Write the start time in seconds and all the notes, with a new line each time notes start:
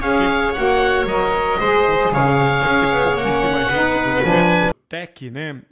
0.00 C#4 G#4 C#5 F5
0.53 A#3 F#4 F#5
1.04 F#3 A#4 D#5
1.60 G#3 G#4 C5
2.11 C#3 C#5 F5
2.66 C#4
2.92 B3
3.15 A#3 C#4 F#5
3.69 B3 D#4 B4
4.22 F3 D4 G#5